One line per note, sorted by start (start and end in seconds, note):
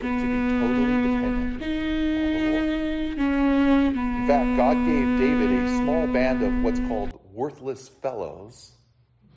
0.01 1.59 B3
1.60 3.17 D#4
3.17 3.94 C#4
3.94 7.10 B3